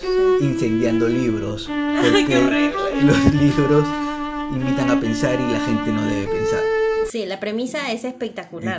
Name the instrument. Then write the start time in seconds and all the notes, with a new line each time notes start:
viola
0.03 F#4
0.40 E4
1.67 D4
2.30 C#4
2.50 D4
2.72 G4
2.91 C#4
3.33 D4
4.60 C#4
5.02 D4
6.25 A4